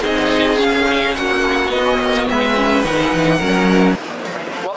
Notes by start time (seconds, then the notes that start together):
0.00 C4 D#4 G#4 D#5
0.56 C#4 F5
1.15 A#3 F#4 F#5
1.69 B3 D#5
1.98 A#3
2.29 G#3 B4 E5
2.56 C#4
2.83 D#3 D#4 F#5
3.13 E3
3.37 F#3 C#4 A#4